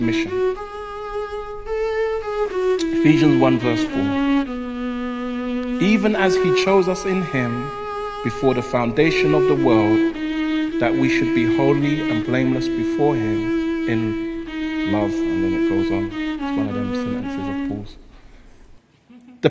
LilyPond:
\new Staff \with { instrumentName = "viola" } { \time 4/4 \tempo 4 = 108 e'8 fis'8 gis'2 a'4 | gis'8 fis'8 e'4. dis'8 cis'4 | b2. fis'4 | gis'1~ |
gis'16 fis'4 e'4 dis'4 e'8.~ | e'4~ e'16 dis'8. e'2~ | e'2 dis'4 e'4~ | e'4 dis'8 cis'8 b4 cis'4 | }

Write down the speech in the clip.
mission. Ephesians 1 verse 4 even as he chose us in him before the foundation of the world, that we should be holy and blameless before him in love. And then it goes on. It's one of them sentences of Paul's. The